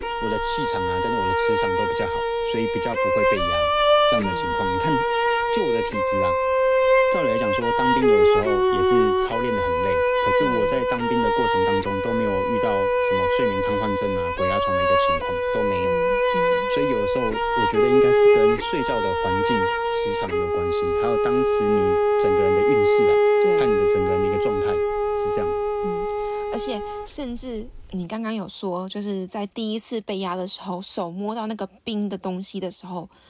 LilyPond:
\new Staff \with { instrumentName = "violin" } { \time 4/4 \tempo 4 = 71 ais'2.~ ais'8 c''8 | d''4 ais'2 c''4~ | c''4 ais'8 gis'8 fis'4 b'4~ | b'4 ais'4 b'2~ |
b'4 cis''4 b'2~ | b'8 ais'8 gis'4 ais'2 | gis'1~ | gis'1 | }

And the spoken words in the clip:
我的气场啊跟我的磁场都比较好，所以比较不会被压这样的情况。你看，就我的体质啊，照理来讲说，当兵有的时候也是操练的很累，可是我在当兵的过程当中都没有遇到什么睡眠瘫痪症啊、鬼压床的一个情况都没有。嗯嗯，所以有的时候，我觉得应该是跟睡觉的环境、磁场有关系，还有当时你整个人的运势啊，对和你的整个人的一个状态是这样。嗯，而且甚至你刚刚有说，就是在第一次被压的时候，手摸到那个冰的东西的时候，